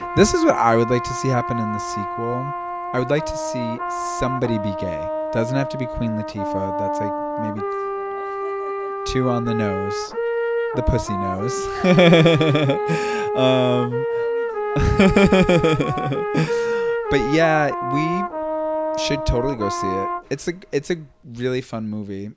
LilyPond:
\new Staff \with { instrumentName = "trombone" } { \time 4/4 \tempo 4 = 95 f'1~ | f'4 dis'4 f'4 dis'4~ | dis'2 d'2 | g'2. gis'4 |
ais'4 dis'8 f'8 g'2 | gis'2 ais'4 gis'4~ | gis'4 fis'8 gis'8 ais'4 gis'8 fis'8 | f'4 dis'2 f'4 | }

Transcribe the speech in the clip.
this is what I would like to see happen in the sequel. I would like to see somebody be gay. Doesn't have to be Queen Latifah. That's like maybe too literal. two on the nose. The pussy nose. um we do love but yeah, we should totally go see it. It's a it's a really fun movie.